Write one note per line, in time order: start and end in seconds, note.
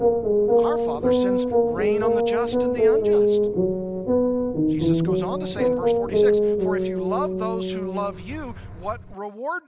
0.00 0.23 A#3
0.23 0.48 G#3
0.48 0.98 A#3
1.02 1.50 B3
1.50 1.76 A#3
1.77 2.01 G#3
2.01 2.51 A#3
2.51 2.77 B3
2.78 3.00 A3
3.00 3.51 G#3
3.55 4.06 F#3
4.06 4.54 B3
4.54 4.79 D#3
4.80 5.05 E3
5.05 5.56 F#3
5.58 5.82 B3
5.82 6.07 A#3
6.12 6.58 G#3
6.58 8.10 F#3